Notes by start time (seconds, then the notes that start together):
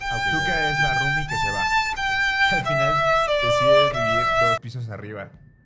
0.00 G5
1.28 A5
1.96 G5
2.65 E5
3.27 D5
3.93 E5